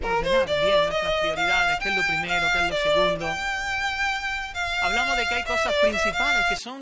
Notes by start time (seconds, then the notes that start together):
0.02 A#4
0.23 C5
0.47 D5
0.90 D#5
1.36 F5
1.80 G5
2.28 F5
2.70 D5
3.20 G5
4.54 F5
5.45 E5
5.68 D5
5.92 E5
6.12 F5